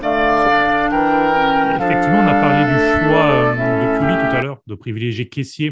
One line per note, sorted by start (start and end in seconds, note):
0.00 0.88 D3
0.00 0.44 A3
0.00 0.90 D5
0.00 0.90 F5
0.47 1.34 D4
0.90 1.78 E3
0.90 1.79 A#4
0.90 1.78 G5
1.34 1.78 C#4
1.78 2.22 F3
1.78 3.55 D4
1.78 4.00 A4
1.78 2.66 F5
2.22 2.66 G3
2.66 3.55 A3
2.66 3.10 E5
3.11 3.55 D5
3.55 4.42 A2
3.55 4.42 C#4
3.55 4.42 E5
4.01 4.42 G4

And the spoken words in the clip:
pour ce match. Effectivement, on a parlé du choix euh, de Pioli tout à l'heure, de privilégier Caissier